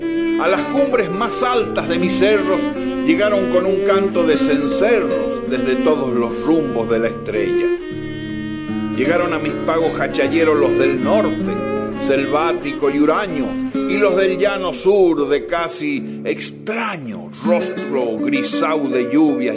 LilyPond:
\new Staff \with { instrumentName = "viola" } { \time 4/4 \tempo 4 = 131 e'4 d'4 g'2 | c'4 d'4 c'4 b4 | g4 c'4 ais2 | c'4 ais2. |
f'4 dis'2.~ | dis'2 cis'8 dis'8 f'4 | dis'4 gis'4 cis'8 dis'8 f'8 dis'8 | cis'8 c'16 ais16 c'4 gis2 | }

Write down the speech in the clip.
A las cumbres más altas de mis cerros llegaron con un canto de cencerros desde todos los rumbos de la estrella. Llegaron a mis pagos hachalleros los del norte, selvático y huraño, y los del llano sur de casi extraño rostro grisau de lluvias